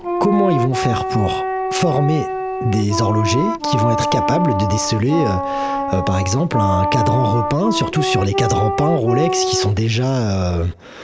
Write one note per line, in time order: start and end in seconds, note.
0.00 0.68 F4
0.68 2.85 F#4
2.85 3.58 E4
3.58 5.02 D4
5.03 6.47 C#4
6.47 7.56 D4
7.56 7.91 E4
7.91 8.27 F#4
8.28 9.00 G4
9.01 9.74 F#4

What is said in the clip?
comment ils vont faire pour former des horlogers qui vont être capables de déceler, euh, euh, par exemple, un cadran repeint, surtout sur les cadrans peints Rolex qui sont déjà